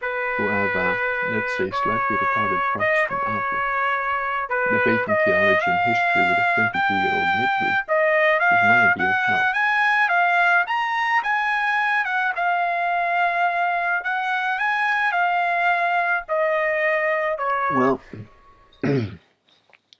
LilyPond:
\new Staff \with { instrumentName = "trumpet" } { \time 4/4 \tempo 4 = 107 b'2. cis''4~ | cis''4 dis''8 cis''2~ cis''8 | b'4 dis''4 f''2 | g''2 dis''4 f''4 |
fis''4 gis''4 f''4 ais''4 | gis''4. fis''8 f''2~ | f''4 fis''4 gis''4 f''4~ | f''4 dis''2 cis''4 | }